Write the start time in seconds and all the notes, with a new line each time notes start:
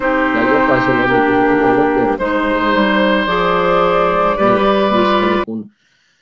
0.00 C4 D#4 G4 C5
1.08 A#3 D4 G4
2.18 G#3 D#4 C5
2.74 G3
3.26 F3 G#4 D5
4.36 G3 G4 B4
4.93 F4